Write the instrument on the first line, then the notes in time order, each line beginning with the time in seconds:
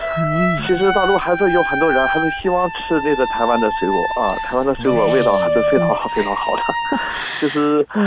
violin
0.00 E5
0.62 F#5
1.21 G5
2.43 A5
4.85 D5
6.01 A#5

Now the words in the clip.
嗯，其实大陆还是有很多人还是希望吃那个台湾的水果啊，台湾的水果味道还是非常好、非常好的。就是